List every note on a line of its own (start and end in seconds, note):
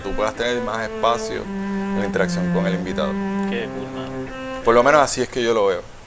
0.00 0.34 C4
0.37 0.71 B3
0.71 1.42 A3
1.44 2.13 G3
2.13 2.84 F3
2.85 3.57 G3
3.57 4.28 C3
4.29 4.65 C4
4.65 5.01 B3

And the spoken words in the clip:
tú puedas tener más espacio en la interacción con el invitado. Qué cool, mano. Por lo menos así es que yo lo veo.